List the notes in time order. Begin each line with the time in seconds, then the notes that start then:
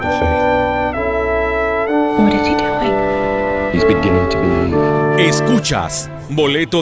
0.00 B3 D4 B4 G5
0.93 C#4 E4 A4 E5
1.86 D4 F#5
2.80 G3 B4 E5
3.73 A3 C#4 A4
4.23 G4
4.68 D3 A3 F#4 D5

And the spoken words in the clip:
the faith. What is he doing? He's beginning to believe. Escuchas Boleto